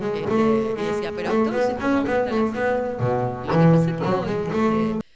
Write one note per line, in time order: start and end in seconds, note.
0.00 0.25 G#3
0.29 0.76 A3
0.76 1.26 G#3
1.29 1.51 A3
1.51 1.76 B3
1.80 2.05 C#4
2.06 2.30 B3
2.30 2.54 A3
2.54 2.99 B3
2.99 3.49 B2
3.52 4.02 E3
4.04 4.26 F#3
4.26 4.51 G#3
4.52 5.01 A3